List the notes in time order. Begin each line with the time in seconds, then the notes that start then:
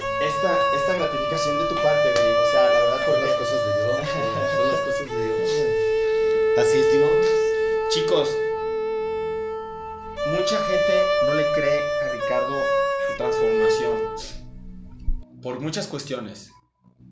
0.00 C#5
0.98 D5
4.04 C#5
5.08 A4
10.16 D5
12.18 C#5
13.18 A4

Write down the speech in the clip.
esta, esta gratificación de tu parte, güey. O sea, la verdad, por las cosas de Dios, son las cosas de Dios, Así es Dios. Chicos, mucha gente no le cree a Ricardo su transformación por muchas cuestiones.